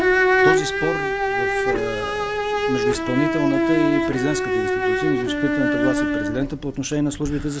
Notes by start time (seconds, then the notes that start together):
0.00 F#4
0.57 G4
1.75 G#4
2.94 E4
4.13 F#4
5.25 D4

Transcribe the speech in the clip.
този спор в, а, между изпълнителната и президентската институция, между изпълнителната власт и президента по отношение на службите за